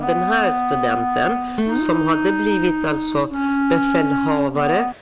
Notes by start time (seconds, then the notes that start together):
0.00 B3
1.66 D#4
3.29 C#4
4.52 B3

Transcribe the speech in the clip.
den här studenten som hade blivit alltså befälhavare